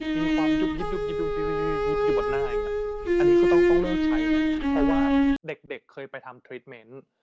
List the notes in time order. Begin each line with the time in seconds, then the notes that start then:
0.00 D#4
0.79 G#4
3.06 F4
3.83 D#4
4.62 C#4